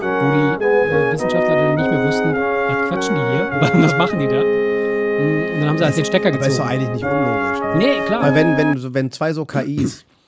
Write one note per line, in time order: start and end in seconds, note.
0.00 0.58 F#3
0.00 0.60 C#4
0.00 0.58 A#4
0.00 0.59 F#5
0.58 0.87 G#3
0.58 0.89 B3
0.58 1.16 G#4
0.58 1.18 G#5
0.89 1.18 A#3
0.89 1.17 C#4
1.17 1.77 B3
1.17 2.34 D#4
1.17 1.77 F#4
1.17 1.76 D#5
1.76 2.35 C4
1.76 2.93 G#4
1.76 2.33 F#5
2.33 4.10 C#4
2.33 2.91 C#4
2.33 2.92 F5
2.91 3.49 F#3
2.91 3.51 A#4
2.91 3.50 F#5
3.50 4.08 C#3
3.50 8.73 G#4
3.50 4.08 F5
4.08 7.00 G#3
4.08 7.01 C4
4.08 7.00 D#5
7.01 8.17 C#4
7.01 8.18 C#4
7.01 7.59 F5
7.60 8.19 D#5
8.17 8.73 C4
8.17 8.73 D#4
8.17 8.73 G#5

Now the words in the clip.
wo die äh, Wissenschaftler dann nicht mehr wussten, was quatschen die hier? was machen die da? Mm, Und dann haben sie halt den Stecker Aber ist doch gezogen. eigentlich nicht unlogisch. Ne? Nee, klar. Weil wenn, wenn, wenn zwei so KIs